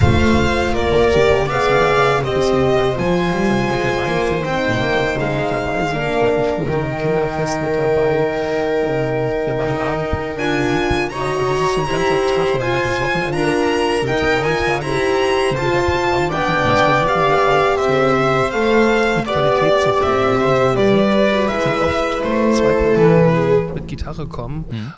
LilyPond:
<<
  \new Staff \with { instrumentName = "violin" } { \time 4/4 \tempo 4 = 81 f''4 d''4 f''4 dis''4 | gis''2 g''4 f''4~ | f''4 g''2.~ | g''2 gis''4 ais''4~ |
ais''4 gis''4 ais''4 g''8 gis''8 | ais''4 a''4 g''4 f''4 | e''4 f''4 d''4 e''4 | d''4 e''4 c''4 b'4 | }
  \new Staff \with { instrumentName = "viola" } { \time 4/4 c''4 ais'4 d''4 c''4~ | c''1 | ais'1~ | ais'2. cis''4 |
c''2 ais'2 | c''2 d''2 | c''2 d''4. c''8 | b'2~ b'8 a'4 gis'8 | }
  \new Staff \with { instrumentName = "horn" } { \time 4/4 f'4. g'8 gis'4 g'4 | f'2 dis'2 | d'4 dis'2.~ | dis'2 f'4 fis'4 |
g'4 f'2 dis'8 f'8 | g'4 f'4 d'4 g'4~ | g'4 a'4 g'2~ | g'8. fis'16 e'2. | }
  \new Staff \with { instrumentName = "double bass" } { \time 4/4 a4 ais4 b4 c'4 | f8 g8 gis8 ais8 c'8 ais8 gis4 | ais4 dis2.~ | dis4 dis'4 d'4 dis'4 |
e'4 f'4 d'4 dis'4 | e'4 f'4 b2 | c'4 a4 b4 c'4 | g4 gis4 a4 e4 | }
>>